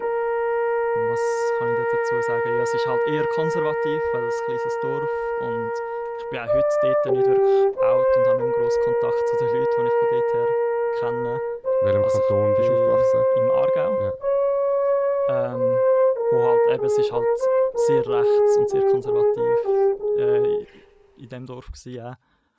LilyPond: \new Staff \with { instrumentName = "horn" } { \time 4/4 \tempo 4 = 93 ais'1~ | ais'1~ | ais'2 d''4 g'4 | c''4 ais'2.~ |
ais'2 c''2~ | c''2 cis''2 | c''4 ais'4 gis'8 ais'8 c''8 ais'8 | gis'4 g'8 gis'8 ais'8 g'8 gis'4 | }